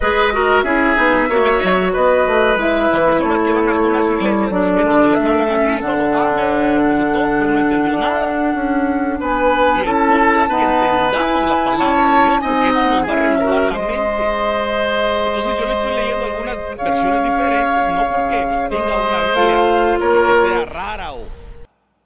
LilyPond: <<
  \new Staff \with { instrumentName = "flute" } { \time 4/4 \tempo 4 = 93 dis''4 e''2 dis''4 | e''4 cis''2 d''4 | e''4 fis''2.~ | fis''2~ fis''16 gis''4 a''8.~ |
a''4~ a''16 gis''4 a''4 gis''8 fis''16~ | fis''16 e''4 dis''2~ dis''8.~ | dis''2 f''2~ | f''4 dis''4 f''4 cis''4 | }
  \new Staff \with { instrumentName = "oboe" } { \time 4/4 b'8 ais'8 gis'4 cis''4 b'4~ | b'4 a'2.~ | a'1~ | a'2~ a'16 b'4 a'8.~ |
a'16 b'2 cis''4 dis''8.~ | dis''16 gis'8 ais'8 c''2~ c''8.~ | c''2 cis''2~ | cis''4 c''2 ais'4 | }
  \new Staff \with { instrumentName = "clarinet" } { \time 4/4 gis'8 fis'8 e'8 dis'8 fis'2 | e'2. d'4~ | d'8 cis'8 d'2.~ | d'2.~ d'16 e'8.~ |
e'16 b4 e'2 dis'8.~ | dis'16 e'8 fis'8 gis'2~ gis'8.~ | gis'1~ | gis'2 f'2 | }
  \new Staff \with { instrumentName = "bassoon" } { \time 4/4 gis4 cis'8 b8 ais8 fis8 b8 a8 | gis8 e8 a4. g8 fis8 d8 | a4 d2.~ | d16 d'4 cis'4 b4 cis'8.~ |
cis'16 dis'4 e'4 cis'4 c'8.~ | c'16 cis'4 gis2~ gis8.~ | gis2 cis'2 | cis4 gis4 a4 ais4 | }
>>